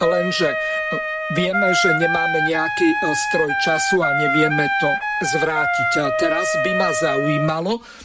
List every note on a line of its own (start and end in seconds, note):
0.00 1.50 D#5
1.52 2.00 F5
2.00 2.50 G5
2.52 3.47 G#5
3.47 3.97 G5
4.01 4.50 F5
4.50 5.00 G5
5.00 5.23 G#5
5.23 5.48 G5
5.54 6.02 F5
6.02 7.50 D#5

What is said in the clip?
Lenže eh, vieme, že nemáme nejaký eh, stroj času a nevieme to zvrátiť. A teraz by ma zaujímalo,